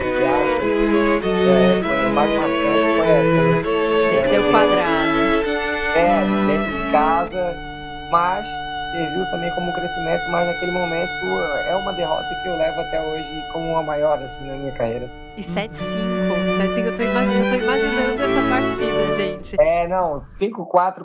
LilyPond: <<
  \new Staff \with { instrumentName = "violin" } { \time 4/4 \tempo 4 = 99 b'4. cis''8 dis''4 e''8 dis''8 | cis''4 b'4 cis''4 d''4 | e''4 fis''4 e''2 | fis''1~ |
fis''1~ | fis''1~ | fis''2 d''2 | e''8 fis''16 g''16 fis''4 e''4 d''4 | }
  \new Staff \with { instrumentName = "violin" } { \time 4/4 fis'4 gis'4 a'4 b'4~ | b'8 a'4 gis'8 a'4 gis'4 | a'2 b'4 a'4~ | a'1~ |
a'1~ | a'1~ | a'1 | b'4 a'4 g'8 fis'4. | }
  \new Staff \with { instrumentName = "viola" } { \time 4/4 dis'4 e'4 fis'4 e'4~ | e'2. d'4 | e'4 d'2 cis'4 | d'1~ |
d'1~ | d'1~ | d'1~ | d'4. b8 cis'4 a4 | }
  \new Staff \with { instrumentName = "cello" } { \time 4/4 b8 ais8 gis4 fis4 gis4 | a4 e4 a4 b4 | cis'4 d'4 g4 a4 | d1~ |
d1~ | d1~ | d2 fis2 | g4 a4 a,4 d4 | }
>>